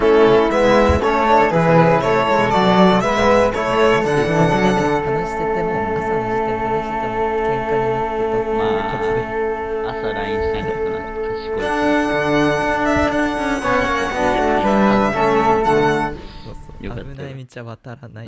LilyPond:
<<
  \new Staff \with { instrumentName = "violin" } { \time 4/4 \tempo 4 = 119 a'4 e''4 cis''4 b'4 | cis''4 d''4 e''4 cis''4 | fis''2 e''2~ | e''1~ |
e''1~ | e''2. fis''4~ | fis''4. e''8 fis''2~ | fis''4 e''2 fis''4 | }
  \new Staff \with { instrumentName = "flute" } { \time 4/4 e'2 a'4 gis'4 | a'2 b'4 a'4~ | a'1~ | a'1~ |
a'1~ | a'1~ | a'2. cis''4 | fis'4 b'4 a'2 | }
  \new Staff \with { instrumentName = "trombone" } { \time 4/4 cis'4 b4 cis'8 d'8 e'4~ | e'4 fis'4 b4 e'4 | d'2 cis'2~ | cis'1~ |
cis'1~ | cis'2. d'4~ | d'2. cis'4 | d'2 cis'4 a4 | }
  \new Staff \with { instrumentName = "cello" } { \time 4/4 a4 gis4 a4 e4 | a8 gis8 fis4 gis4 a4 | d8 e8 fis8 d8 a2~ | a1~ |
a1~ | a2. d'4 | d4 d'4. cis'8 b8 ais8 | b8 a8 g4 a4 d4 | }
>>